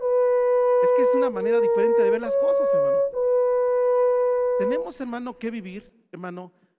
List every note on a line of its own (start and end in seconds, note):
0.00 1.32 B4
1.33 2.21 A#4
2.23 3.11 C#5
3.13 4.89 B4